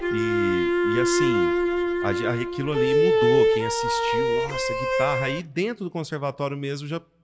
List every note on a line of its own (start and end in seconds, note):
0.00 2.69 F4
2.73 3.59 A4
3.59 4.49 A#4
4.50 5.39 C5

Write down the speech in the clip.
E, e assim, a, aquilo ali mudou. Quem assistiu, nossa, guitarra. Aí dentro do conservatório mesmo já